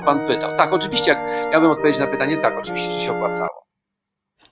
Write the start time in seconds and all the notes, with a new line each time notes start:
0.00 D#3 D#4 A#4 F#5
0.90 A#3 D4 F5
1.76 G3 D#4 D#5
2.62 F3 D4 G#4 F5